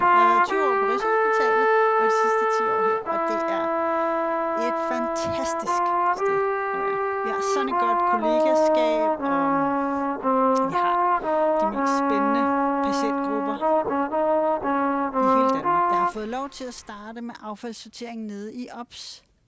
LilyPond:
\new Staff \with { instrumentName = "trombone" } { \time 4/4 \tempo 4 = 119 f'4 g'4 a'2~ | a'2 e'2~ | e'2.~ e'16 f'8.~ | f'16 g'2. f'8.~ |
f'16 dis'2 cis'4.~ cis'16~ | cis'16 c'4 f'4 dis'4 cis'8.~ | cis'2. dis'8 cis'8 | dis'4 cis'4 c'4 f'4 | }